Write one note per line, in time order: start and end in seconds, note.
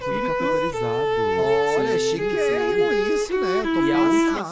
0.00 0.72 B4
0.72 2.17 A4
2.17 3.27 G#4
3.31 3.64 F#4
3.64 4.37 E4